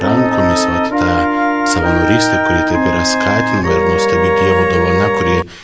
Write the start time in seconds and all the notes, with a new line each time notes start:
0.00 C4 D#4 A4 D#5
0.89 D4 F4 A#4 F5
1.81 D#4 G5
2.71 C4 C5 G#5
3.62 G3 A#3 C#5 A#5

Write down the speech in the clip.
rankomis, va, tą savanorystė, kuri taip yra skatinama ir nuostabi Dievo dovana, kuri